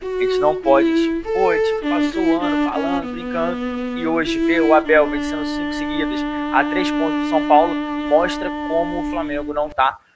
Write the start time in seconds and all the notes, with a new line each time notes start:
0.02 F#4
0.63 E4
1.25 A4
1.82 D4
2.13 E4
2.40 D4
2.73 C#4
3.02 B3
4.25 E4
4.84 D4